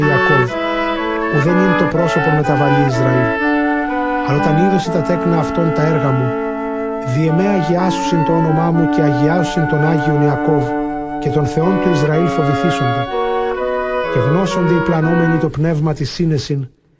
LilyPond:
<<
  \new Staff \with { instrumentName = "flute" } { \time 4/4 \tempo 4 = 124 cis''4 e''4 cis''4 d''4 | e''8 fis''8 g''4 e''4 fis''4~ | fis''4 g''4 e''2~ | e''2. fis''4 |
a''4. g''8 fis''2~ | fis''1~ | fis''4 f''2 fis''4 | dis''4 cis''2 b'4 | }
  \new Staff \with { instrumentName = "oboe" } { \time 4/4 a'4 b'4. a'8 gis'4 | a'4 b'4 a'2 | b'2 a'2~ | a'1~ |
a'1~ | a'1 | b'4 cis''2. | b'2 ais'4 fis'4 | }
  \new Staff \with { instrumentName = "clarinet" } { \time 4/4 fis'4 e'2 d'4 | cis'4 d'4 e'4 d'4~ | d'2 cis'2~ | cis'2. d'4 |
e'8 d'8 e'4 d'2~ | d'1 | fis'4 gis'2 fis'4~ | fis'4 gis'4 fis'8 e'8 dis'4 | }
  \new Staff \with { instrumentName = "bassoon" } { \time 4/4 fis4 gis4 a4 b4 | cis'4 b4 cis'4 d'4 | b4 g4 a2~ | a2. d'4 |
cis'2 d'2 | d1 | d'4 cis'2 ais4 | b4 e4 fis4 b,4 | }
>>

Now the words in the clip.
Ιακώβ, ουδέν είναι το πρόσωπον μεταβαλή Ισραήλ. Αλλά όταν είδωση τα τέκνα αυτών τα έργα μου, διεμέ αγιάσουσιν το όνομά μου και αγιάσουσιν τον Άγιον Ιακώβ και των Θεών του Ισραήλ φοβηθήσονται. Και γνώσονται οι πλανόμενοι το πνεύμα της σύνεσιν,